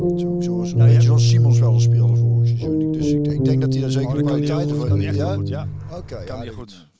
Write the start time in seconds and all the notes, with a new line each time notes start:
0.00 F3
0.74 A#2
2.61 D#3
3.00 D3
3.38 C3
4.11 D3
4.86 G2